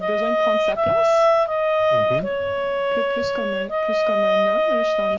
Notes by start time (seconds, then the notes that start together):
0.00 D#5
0.75 E5
1.47 D#5
2.22 C#5
3.69 D#5